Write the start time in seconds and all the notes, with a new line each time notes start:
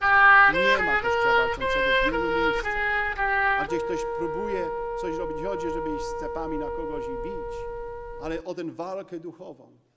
0.01 G4
0.53 C5
0.78 G#4
1.02 A#4
1.59 C5
2.11 A#4
2.63 G#4
3.16 G4
3.67 A#4